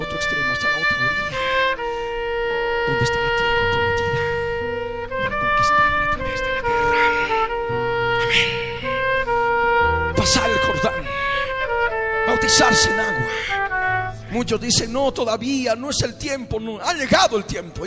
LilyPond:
\new Staff \with { instrumentName = "oboe" } { \time 4/4 \tempo 4 = 136 d''2. c''4 | ais'1~ | ais'2.~ ais'8 c''8 | d''2 c''4 ais'4~ |
ais'8 a'8 ais'2. | c''4 ais'2 c''4~ | c''4 cis''4 c''8 ais'8 a'4~ | a'2~ a'8 g'8 fis'4 | }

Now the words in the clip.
otro extremo, hasta la otra orilla, donde está la tierra prometida, para conquistarla a través de la guerra. Amén. Pasar el Jordán bautizarse en agua. Muchos dicen, no, todavía no es el tiempo, no, ha llegado el tiempo.